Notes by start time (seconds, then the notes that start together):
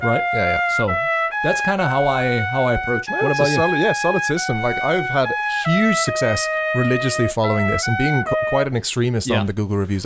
0.00 F5
0.86 E5
1.30 G#5
1.77 F#5
3.06 G#5
4.35 F#5
5.23 G#5
5.64 E5
6.05 D#5
7.42 E5
7.82 F#5
8.25 D#5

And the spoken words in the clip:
right? Yeah, yeah. So that's kind of how I how I approach it. Well, what about you? Solid, yeah, solid system. Like I've had huge success religiously following this and being qu- quite an extremist Yeah. on the Google reviews.